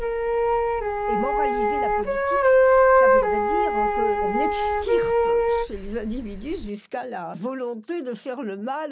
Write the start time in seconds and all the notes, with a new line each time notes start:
0.00 A#4
0.81 G#4
2.05 C#5
2.43 C5
3.22 G#4
4.86 A#4